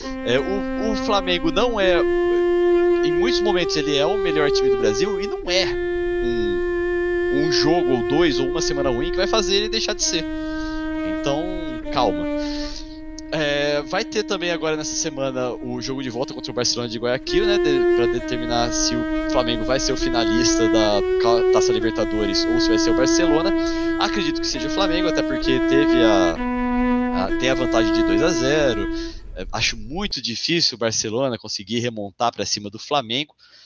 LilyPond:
\new Staff \with { instrumentName = "viola" } { \time 4/4 \tempo 4 = 66 c'2 f'2 | g'2 f'2~ | f'2. dis'4~ | dis'4 d'4 dis'2~ |
dis'2. f'4 | dis'2 e'4 fis'4 | e'2. dis'4 | e'4 b4 e'2 | }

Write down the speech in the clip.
É, o, o Flamengo não é. Em muitos momentos ele é o melhor time do Brasil e não é um, um jogo ou dois ou uma semana ruim que vai fazer ele deixar de ser. Então, calma. É, vai ter também agora nessa semana o jogo de volta contra o Barcelona de Guayaquil, né, de, para determinar se o Flamengo vai ser o finalista da Taça Libertadores ou se vai ser o Barcelona. Acredito que seja o Flamengo, até porque teve a, a tem a vantagem de 2 a 0. É, acho muito difícil o Barcelona conseguir remontar para cima do Flamengo.